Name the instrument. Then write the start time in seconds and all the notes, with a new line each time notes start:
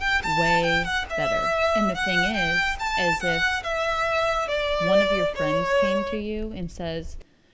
violin
0.00 G5
0.23 A5
0.63 G5
0.84 F#5
1.09 E5
1.94 F#5
2.33 G5
2.79 A5
3.20 F#5
3.63 E5
4.47 D5
5.35 C#5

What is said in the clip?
way better. And the thing is, as if one of your friends came to you and says,